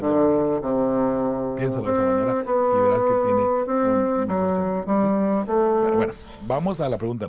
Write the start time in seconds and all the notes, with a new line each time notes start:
0.00 D3
0.61 C3
1.84 C4
2.45 B3
3.66 C4
4.28 F#3
4.85 G3
5.46 A3